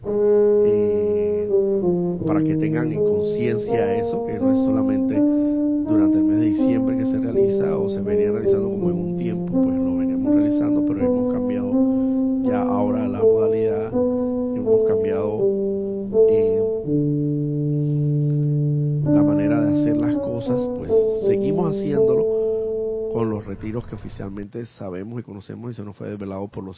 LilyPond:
\new Staff \with { instrumentName = "tuba" } { \time 4/4 \tempo 4 = 82 gis2 g8 f8 dis4 | gis4 ais4 c'4 d'4 | dis'4 c'4 g4 gis8 g8 | f4 c'4 d'4 b4 |
c'4 b4 a4 b4 | a4 g4 a4 d4~ | d2 d'4. cis'8 | b8 a8 g4 a2 | }